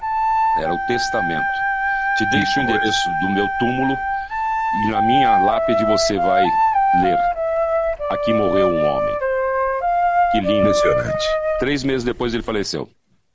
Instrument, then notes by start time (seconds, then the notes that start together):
flute
0.00 A5
0.63 G5
4.29 A5
4.92 G5
5.50 E5
6.15 F5
6.44 A5
6.73 G5
7.03 F5
7.34 E5
7.98 D5
9.20 C5
9.81 F5
10.43 D5
11.04 D#5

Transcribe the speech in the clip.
Era o testamento. Te deixo o endereço do meu túmulo e na minha lápide você vai ler: Aqui morreu um homem. Que lindo. Impressionante. Três meses depois ele faleceu.